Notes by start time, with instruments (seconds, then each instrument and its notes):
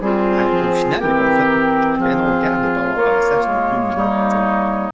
0.00 bassoon G3, oboe C4, clarinet F4, flute G#4
0.50 bassoon F3
0.99 bassoon E3, clarinet C4, oboe G4, flute A#4
1.98 bassoon F3, oboe F4, flute G#4
2.95 bassoon A#3, clarinet A#3, flute C#5
3.45 bassoon G#3
3.94 bassoon G3, oboe D#4